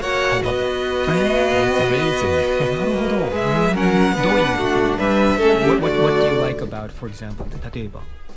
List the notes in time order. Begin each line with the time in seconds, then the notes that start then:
0.00 A#3 F#4 C#5 F#5
0.42 B3 B4 D#5
2.92 A#3
3.31 G#3 G#4 E5
3.71 F#3 C#4 A#4 F#5
4.12 B3 D4 B4
4.56 A3 F#4
4.98 G3 B4 E5
5.37 A3 C#4 A4
5.62 G4
5.80 D3 A3 F#4 D5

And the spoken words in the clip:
I love that movie. え It's え amazing. なるほど、えー、どういうところが？What what, what, do you like about for example 例えば